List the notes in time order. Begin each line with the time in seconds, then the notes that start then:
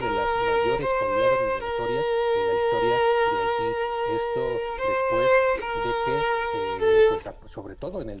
0.00 A#4
0.81 C5
1.60 A#4
4.78 C5
5.61 A#4
6.79 A4